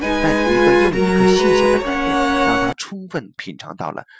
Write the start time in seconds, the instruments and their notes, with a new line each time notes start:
0.00 cello G#3, viola D#4, violin B4 G#5
0.45 viola F4
0.91 cello F#3, viola F#4, violin A#4 A#5
1.37 cello G#3, violin B4
1.79 cello A#3, viola C#4, violin C#5
1.86 violin F#5